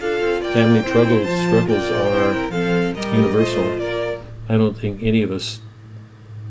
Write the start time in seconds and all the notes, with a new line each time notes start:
0.00 D4 F4 A4 F5
0.20 C4
0.41 A#3 D5 G5
0.82 C4 E4 C5
1.23 F3 F4 A5
1.68 A#3 D5 G5
2.08 C4 E4 C5
2.31 A#4
2.49 F3 C4 A4 F5
2.94 G3 G4 A#4 D#5
3.36 A3 F4 C5
3.78 A#3 A#4 D5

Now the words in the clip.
Family struggles, struggles are universal. I don't think any of us